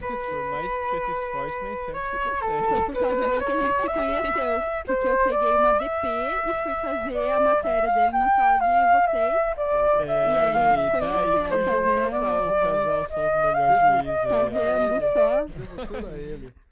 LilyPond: \new Staff \with { instrumentName = "flute" } { \time 4/4 \tempo 4 = 124 b'1 | cis''4 a'4 b'4 cis''4 | e''2 c''4 d''4 | e''2~ e''8. d''4 e''16~ |
e''16 f''8 g''4 f''4 e''4 d''16~ | d''8. e''4 f''8 e''8 d''4 c''16~ | c''4 d''2 dis''4 | f''4 dis''8 d''8 dis''4 d''4 | }